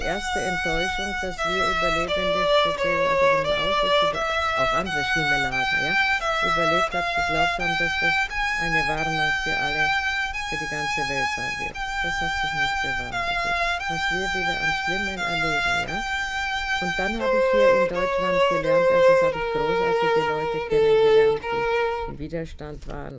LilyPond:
\new Staff \with { instrumentName = "violin" } { \time 4/4 \tempo 4 = 87 fis''2 e''4 d''4 | cis''4 d''4 e''4 fis''4 | g''4 e''4 f''4 g''4 | gis''4 g''2 gis''4~ |
gis''4 g''2 f''4 | g''2 f''4 g''4~ | g''4 c''4 cis''4 c''4 | ais'2 a'4 ais'4 | }